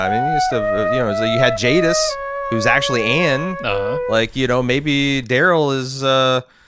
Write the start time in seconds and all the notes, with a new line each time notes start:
0.00 F#5
0.50 D#5
1.05 E5
1.60 D#5
2.09 C#5
3.67 B4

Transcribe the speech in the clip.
I mean, you used to you know so you had Jadis, who's actually Anne. Uh-huh. Like you know maybe Daryl is uh